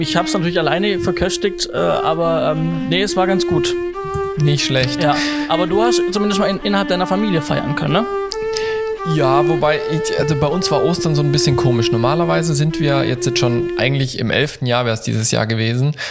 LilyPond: \new Staff \with { instrumentName = "viola" } { \time 4/4 \tempo 4 = 137 dis'4 f'2. | g'4 c'2 f'4~ | f'4 g'4 f'8 dis'8 d'4~ | d'8 dis'8 f'4 g'4 d'4~ |
d'2 g'4 a'4~ | a'8 g'8 f'4 a'2 | g'4 f'2.~ | f'4 e'4 f'2 | }